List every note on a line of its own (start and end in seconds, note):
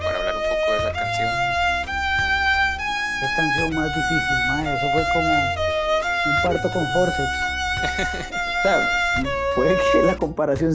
0.00 0.92 D#5
0.94 1.86 F5
1.86 2.78 G5
2.78 3.70 G#5
3.71 4.63 F#5
4.64 5.56 F5
5.56 6.02 D#5
6.02 6.48 F5
6.51 8.31 F#5
8.31 9.23 F5
9.23 10.16 C#5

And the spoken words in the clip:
para hablar un poco de esa canción. Qué canción más difícil, mae. Eso fue como un parto con forceps. O sea, puede que la comparación